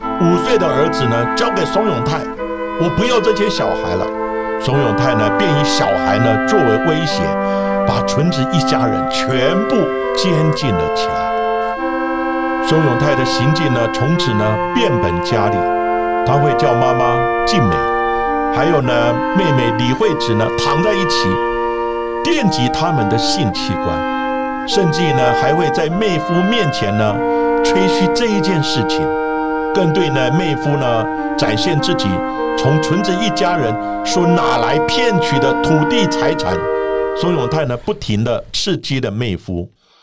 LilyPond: <<
  \new Staff \with { instrumentName = "flute" } { \time 4/4 \tempo 4 = 51 a'2 b'4 c''4 | d''4 e''4 d''4 e''4~ | e''4 f''4 g''2 | a''4 f''2 g''4 |
a''4 ais''2 g''4 | gis''4 g''4 f''2 | g''1 | f''2~ f''8 dis''4. | }
  \new Staff \with { instrumentName = "oboe" } { \time 4/4 e'2 b'4. a'8 | g'1 | c''1~ | c''2 d''2 |
c''4 d''2 ais'4 | c''4 g'4 c''4 ais'4~ | ais'2. c''4~ | c''4 ais'2. | }
  \new Staff \with { instrumentName = "clarinet" } { \time 4/4 c'2 e'2 | d'4 c'4 g4 c'4 | g'4 a'4 e'2 | f'2.~ f'8 d'8 |
dis'4 f'2 dis'4~ | dis'2. d'4 | dis'1~ | dis'2 d'4 g'4 | }
  \new Staff \with { instrumentName = "bassoon" } { \time 4/4 a,4 a4 gis4 a4 | b4 c'4 b4 c'4~ | c'8 b8 a4 c'2 | f4 a4 ais2 |
c'4 ais2 dis'8 d'8 | c'4 ais4 gis4 ais4 | dis2 dis'8 d'8 c'8 ais8 | gis4 ais2 dis4 | }
>>